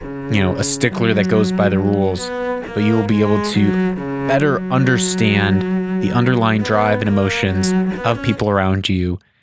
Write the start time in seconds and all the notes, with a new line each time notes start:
0.02 C#3
0.90 F#3
2.17 B3
2.66 A#3
3.09 G#3
3.54 F#3
3.96 C#3
4.39 F#3
6.60 B3
7.08 A#3
7.46 F#3
7.96 B3
8.15 C#4